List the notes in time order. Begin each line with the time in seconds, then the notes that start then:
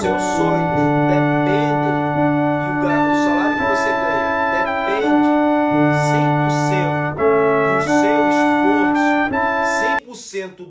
0.00 F#3 D4 A4 F#5
0.34 E3
0.74 D3
2.14 D4
2.88 A5
3.58 C#4 E4
4.66 G5
4.99 D4 F#5
5.70 D3
7.17 A3 C#4 E5
7.85 D4 F#5
8.94 G5
9.29 C#4 E4 A5